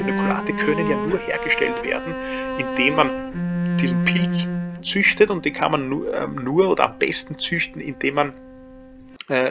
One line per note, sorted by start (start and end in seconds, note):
0.00 0.35 G3
0.35 1.08 G#3
1.13 1.84 A#3
1.84 3.31 C4
3.33 4.78 F3
4.78 9.16 C4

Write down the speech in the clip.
Inokulate können ja nur hergestellt werden, indem man diesen Pilz züchtet und den kann man nur, ähm, nur oder am besten züchten, indem man äh,